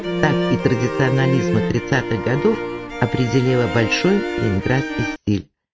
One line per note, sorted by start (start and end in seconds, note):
0.00 0.61 F3
0.00 0.57 F4
0.00 1.45 A#4
0.00 0.57 D5
0.57 1.16 G4
0.57 1.71 C5
0.64 1.20 D#3
1.16 1.76 F3
1.16 1.59 F4
1.45 1.73 A4
1.62 1.74 D#4
1.74 2.89 A#2
1.74 3.45 D4
1.74 2.89 F4
1.74 2.89 A#4
2.89 3.44 A#3
2.89 5.16 A#4
2.89 4.60 F5
3.44 4.01 C4
3.44 4.02 D#4
4.01 4.58 D4
4.01 4.59 F4
4.59 4.87 D#4
4.59 5.16 D#4
4.59 5.16 G5
4.87 5.16 D4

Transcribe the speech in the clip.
так и традиционализма 30-х годов определило большой ленинградский стиль.